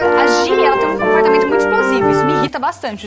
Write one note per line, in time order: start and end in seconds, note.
0.00 0.49 A#3
0.00 0.46 D4
0.00 0.49 F4
0.00 0.49 A#4
0.46 0.74 A3
0.46 0.71 C4
0.46 0.71 F#4
0.46 0.98 C5
0.71 1.00 G3
0.71 1.00 A#3
0.71 0.96 G4
0.98 1.48 F#3
0.98 1.48 A3
0.98 1.50 A4
0.98 1.23 D5
1.26 1.51 C5
1.48 1.98 G3
1.48 1.72 A#3
1.48 1.76 D4
1.48 1.99 A#4
1.76 2.00 C4
1.76 2.25 G4
1.99 2.48 D3
1.99 2.48 D4
1.99 2.48 A4
2.25 2.48 F#4